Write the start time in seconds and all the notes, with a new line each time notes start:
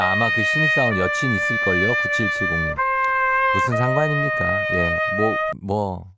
0.00 D#5
0.90 D5
2.77 C5
3.70 D#5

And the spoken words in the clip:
아마 그 신입사원 여친 있을걸요? 9770님. 무슨 상관입니까? 예, 뭐, 뭐,